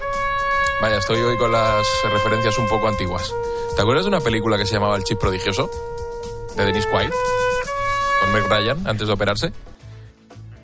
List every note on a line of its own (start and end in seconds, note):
0.00 1.09 C#5
1.12 3.28 C5
3.28 6.55 A#4
6.55 7.10 A4
7.10 7.64 B4
7.66 8.75 C#5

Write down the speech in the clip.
Vaya, estoy hoy con las referencias un poco antiguas. ¿Te acuerdas de una película que se llamaba El Chip Prodigioso? De Dennis White, con Meg Ryan, antes de operarse.